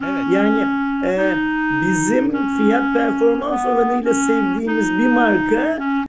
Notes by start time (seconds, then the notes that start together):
0.00 C#4
1.15 D#4
2.30 C#4
3.47 B3
4.02 C#4
4.65 D#4
5.76 C#4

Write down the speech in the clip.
Evet. Yani e, bizim fiyat performans oranıyla sevdiğimiz bir marka